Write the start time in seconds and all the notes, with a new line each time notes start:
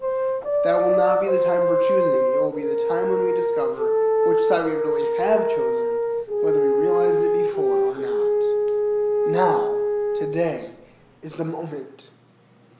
0.00 C5
0.44 D5
1.27 C5
2.52 A#4
3.77 A4
4.62 A#4
6.27 G#4
7.52 G4
7.95 G#4